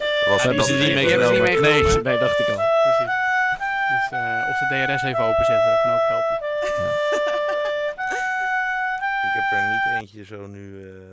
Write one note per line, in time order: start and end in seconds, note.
0.00 0.50 D5
0.50 1.01 C#5
1.01 1.51 B4
1.51 2.02 A4
2.06 2.57 D5
2.57 3.06 E5
3.06 3.57 F#5
3.58 4.10 G5
4.11 5.12 F#5
5.12 6.40 E5
6.40 7.94 D5
7.97 9.00 F#5
9.00 10.01 G5